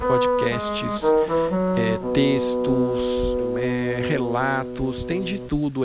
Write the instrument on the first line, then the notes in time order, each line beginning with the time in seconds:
bassoon
0.00 B3
0.50 G#3
1.01 D#3
1.27 E3
1.50 F#3
1.99 B2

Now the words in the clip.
podcasts, é, textos, é, relatos, tem de tudo